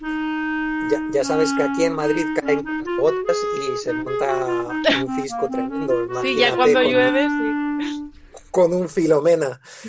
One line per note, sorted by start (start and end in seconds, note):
0.00 1.20 D#4
1.20 1.98 C#4
1.98 2.39 D#4
2.41 2.61 C#4
2.62 2.83 D#4
2.83 3.03 F4
3.03 3.23 F#4
3.23 3.84 G#4
3.84 4.04 D#4
4.04 4.25 G#4
4.25 4.44 F#4
4.44 4.65 F4
4.65 4.86 D#4
4.86 5.04 C#4
5.04 5.24 C4
5.28 5.48 A#3
5.48 5.68 C4
5.68 5.87 C#4
5.87 6.06 F4
6.06 6.47 F#4
6.50 6.68 F4
6.68 6.88 D#4
6.89 8.11 D4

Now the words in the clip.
Ya, ya, sabes que aquí en Madrid caen cuatro gotas y se monta un cisco tremendo. Imagínate sí, ya cuando llueve, sí con un filomena.